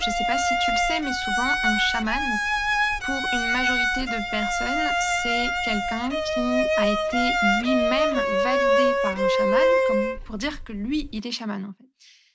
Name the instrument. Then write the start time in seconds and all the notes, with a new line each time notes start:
violin
0.00 F5
1.02 F#5
2.06 G#5
3.00 F#5
4.06 F5
6.10 D#5
7.12 F5
7.65 D#5
8.14 C#5
9.16 C5